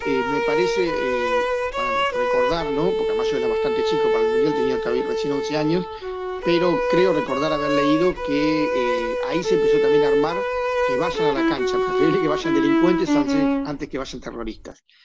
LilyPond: \new Staff \with { instrumentName = "violin" } { \time 4/4 \tempo 4 = 140 ais'2 b'2 | cis''4 b'4 a'2~ | a'1~ | a'2 fis'4 b'4~ |
b'4 cis''2 b'4~ | b'2 a'2 | b'2 a'8 e'8 fis'4~ | fis'4 e'4. d'8 cis'4 | }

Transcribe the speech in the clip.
eh, me parece, eh, para recordar, ¿no? Porque además yo era bastante chico para el Mundial, tenía todavía recién 11 años, pero creo recordar haber leído que eh, ahí se empezó también a armar que vayan a la cancha, preferible que vayan delincuentes antes que vayan terroristas.